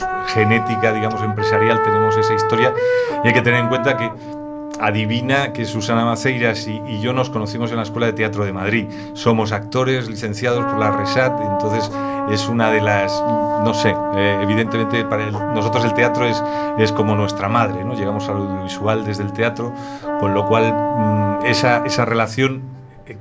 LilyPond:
\new Staff \with { instrumentName = "trombone" } { \time 4/4 \tempo 4 = 87 fis'2 a'2 | b'8 d'8 e'4 d'2~ | d'1~ | d'2.~ d'16 cis'8.~ |
cis'16 d'4 cis'4 d'4.~ d'16~ | d'4~ d'16 cis'4 d'4.~ d'16~ | d'4~ d'16 cis'2~ cis'8.~ | cis'4 d'2. | }